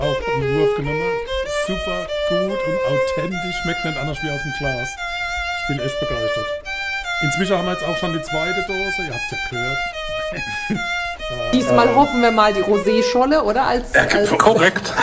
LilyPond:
\new Staff \with { instrumentName = "violin" } { \time 4/4 \tempo 4 = 145 c''8 ais'8 gis'4 ais'4 c''8 d''8 | dis''4 d''4 c''2 | f''2 g''2 | f''2 d''2 |
g''4 f''4 dis''2 | f''4 g''4 gis''8 g''8 f''4 | dis''4 gis''4 f''4 dis''4 | cis''4 f''4 dis''8. cis''16 b'4 | }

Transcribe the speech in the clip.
auch einen Wurf genommen. Super gut und authentisch, schmeckt nicht anders wie aus dem Glas. Ich bin echt begeistert. Inzwischen haben wir jetzt auch schon die zweite Dose, ihr habt es ja gehört. Diesmal äh, hoffen wir mal die Rosé-Scholle, oder? Als, äh, als korrekt.